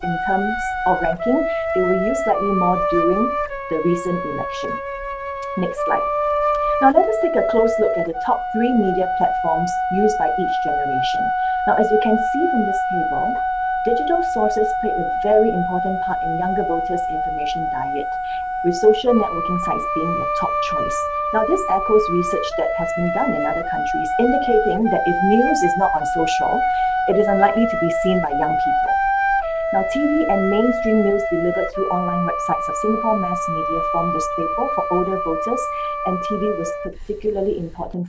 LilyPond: \new Staff \with { instrumentName = "flute" } { \time 4/4 \tempo 4 = 52 fis''4 e''4 d''4 cis''4~ | cis''4 d''4 e''4 fis''4~ | fis''1~ | fis''1~ |
fis''8 d''2. e''8~ | e''8 fis''4 g''4 fis''4 e''8~ | e''8 fis''8 g''8 e''2 d''8~ | d''1 | }